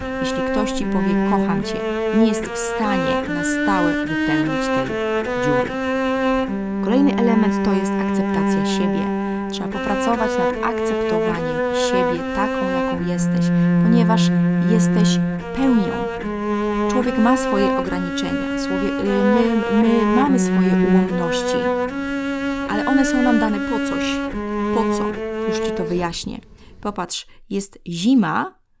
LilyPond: \new Staff \with { instrumentName = "cello" } { \time 4/4 \tempo 4 = 74 c'4 g4 a4 ais8 c'8 | d'4 dis'8 c'8 a8 b8 c'4 | g1 | c'8 b8 a4 b4 c'4 |
f2. ais4 | gis4 c'4 cis'4. b8 | ais8 gis8 fis4 b4 cis'4 | d'4 cis'4 gis4 a4 | }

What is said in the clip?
jeśli ktoś Ci powie kocham Cię, nie jest w stanie na stałe wypełnić tej dziury. Kolejny element to jest akceptacja siebie. Trzeba popracować nad akceptowaniem siebie taką, jaką jesteś, ponieważ jesteś pełnią Człowiek ma swoje ograniczenia, y, my, my mamy swoje ułomności, ale one są nam dane po coś. Po co? Już ci to wyjaśnię. Popatrz, jest zima